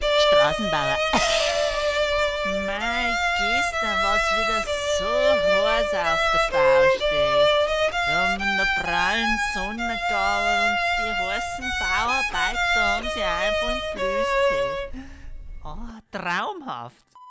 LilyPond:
\new Staff \with { instrumentName = "violin" } { \time 4/4 \tempo 4 = 129 d''4 dis''2 d''4~ | d''2 f''2 | e''2 d''2~ | d''4 e''4 c''4 d''4~ |
d''8 dis''8 f''4 g''4 gis''4~ | gis''4 f''2.~ | f''4 fis''4 gis''8 fis''8 f''4 | dis''2 cis''2 | }